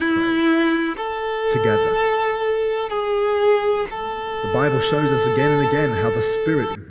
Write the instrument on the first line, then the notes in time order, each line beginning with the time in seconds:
violin
0.00 E4
0.96 A4
2.89 G#4
3.90 A4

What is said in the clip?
pray together. The Bible shows us again and again how the Spirit